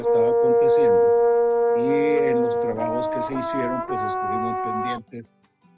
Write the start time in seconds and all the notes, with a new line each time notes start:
0.00 A#3
2.76 D#4
3.34 E4
3.88 F#4